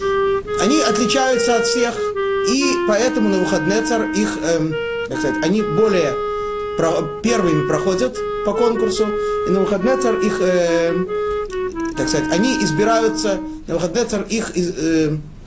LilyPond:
\new Staff \with { instrumentName = "clarinet" } { \time 4/4 \tempo 4 = 141 g'4 gis'2 ais'4~ | ais'8 gis'8 g'4 f'4 dis'4~ | dis'2. ais'4 | dis'4 gis'2.~ |
gis'4 fis'2 gis'4 | a'8 fis'8 gis'2 fis'4~ | fis'4 e'8 fis'8 gis'4 fis'8 e'8 | dis'1 | }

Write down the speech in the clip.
они отличаются от всех, и поэтому на выходные цар их, эм, как сказать, они более про, первыми проходят по конкурсу, и на выходные цар их, э, так сказать, они избираются, на выходные цар их э,